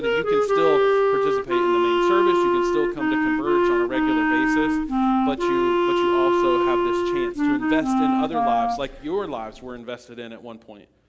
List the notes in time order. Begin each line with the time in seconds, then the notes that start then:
0.00 A#4
0.24 G#4
0.47 G4
1.47 F4
2.95 D#4
3.43 F4
3.89 D#4
4.86 C4
5.37 F4
7.34 D4
7.58 D#4
7.80 C4
8.30 A#3